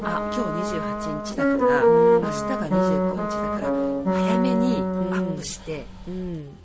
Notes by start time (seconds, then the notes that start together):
0.00 G#3
1.37 C#4
1.58 B3
1.79 A#3
2.21 G#3
2.70 F#3
3.16 G#3
3.60 C#3
4.04 F#3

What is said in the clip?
あ今日28日だから、うん。明日が29日だから 早めにアップして、うん。